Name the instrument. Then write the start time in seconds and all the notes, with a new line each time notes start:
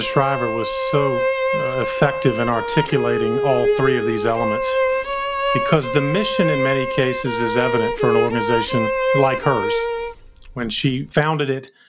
violin
0.00 C5
2.51 A#4
2.89 G#4
4.35 C5
5.04 C#5
5.81 C5
7.25 A#4
7.97 G#4
8.30 A#4
8.67 C5
9.41 A#4